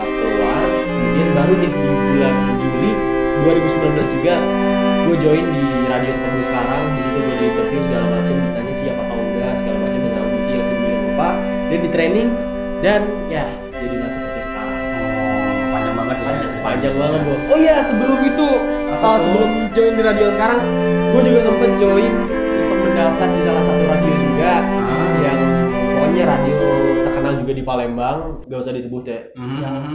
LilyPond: <<
  \new Staff \with { instrumentName = "violin" } { \time 4/4 \tempo 4 = 70 c''2 b'4 c''4~ | c''4 d''4 e''2~ | e''4 d''2.~ | d''1 |
e''1 | g''2 f''4 e''4 | d''2 c''4 d''4~ | d''4 e''4 d''8 c''4. | }
  \new Staff \with { instrumentName = "violin" } { \time 4/4 g'4 gis'4 g'2~ | g'1 | a'2 g'2~ | g'1~ |
g'1~ | g'1 | a'4 g'8 f'8 e'4 a'4 | g'1 | }
  \new Staff \with { instrumentName = "viola" } { \time 4/4 dis'4 d'2 e'4~ | e'4 b4 c'2~ | c'2 b2~ | b1 |
c'1 | d'2. c'4~ | c'4 b4 c'2 | b4 c'4 b4 e'4 | }
  \new Staff \with { instrumentName = "cello" } { \time 4/4 c'4 f4 g4 c4~ | c4 g4 c'4 b4 | a4 f4 g2~ | g1 |
c'1 | b2. c'4 | f4 g4 a8 g8 f4~ | f8 g8 e8 f8 g4 c4 | }
>>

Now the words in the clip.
keluar kemudian baru deh di bulan Juli 2019 juga gue join di radio tempat gue sekarang di situ gue di interview segala macam ditanya siap atau enggak segala macam dengan audisi yang sedemikian rupa dan di training dan ya jadilah seperti sekarang Oh, panjang banget ya. Panjang- panjang banget bos oh iya sebelum itu Apa uh, tuh? sebelum join di radio sekarang gue juga sempet join untuk mendaftar di salah satu radio juga Hah? yang pokoknya radio terkenal juga di Palembang gak usah disebut ya Mhm.